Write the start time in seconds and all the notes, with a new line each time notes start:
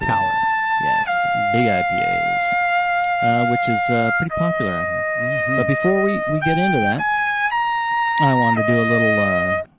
0.00 A5
1.06 F5
4.30 D#5
6.41 G5
6.97 G#5
7.50 A#5
8.56 D#5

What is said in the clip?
power. Yes, big IPAs, uh, which is uh, pretty popular out here. But before we, we get into that, I wanted to do a little uh,